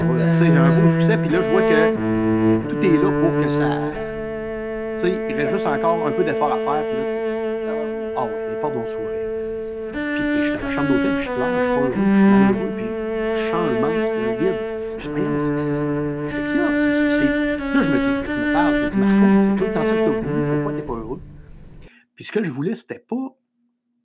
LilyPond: \new Staff \with { instrumentName = "cello" } { \time 4/4 \tempo 4 = 92 e2 a4 a,4 | d2 a2~ | a1~ | a2.~ a16 d'8.~ |
d'16 cis'4 b4 g4 a8.~ | a2. d4~ | d4 d'2 cis'4 | d'4 g4 a4 d4 | }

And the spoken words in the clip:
Euh, j'ai un beau succès. Puis là, je vois que tout est là pour que ça. Tu sais, il reste juste encore un peu d'effort à faire. Puis là. Ça va venir. Ah ouais, les portes vont s'ouvrir. Puis, mais je suis dans ma chambre d'hôtel, puis je pleure, je suis pas heureux, je suis malheureux, puis je sens un manque, il y a un vide. Puis je dis, voyons, c'est qu'il y a. Puis là, je me dis, je me parle, je me dis, Marco, c'est tout le temps ça que tu as voulu, pourquoi tu n'es pas heureux? Puis ce que je voulais, c'était pas